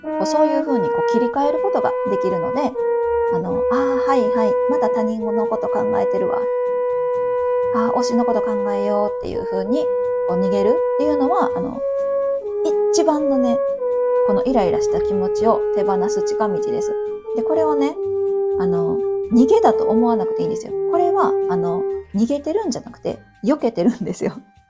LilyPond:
\new Staff \with { instrumentName = "horn" } { \time 4/4 \tempo 4 = 87 dis'4 ais'4 b'2 | ais'4 b'2~ b'8 ais'8 | b'1~ | b'4. ais'8 b'2~ |
b'4 cis''4 gis'4 cis''4 | b'4 gis'2.~ | gis'4 a'4 g'2 | a'2 g'2 | }